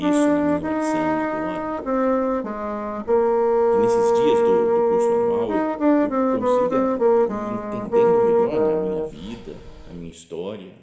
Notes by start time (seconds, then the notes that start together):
0.00 D4
0.61 D#4
1.84 C4
2.43 G#3
3.06 A#3
5.47 D#4
5.79 D4
6.09 C4
6.39 B3
6.69 C4
6.98 A#3
7.27 G#3
7.90 A#3
8.49 D#3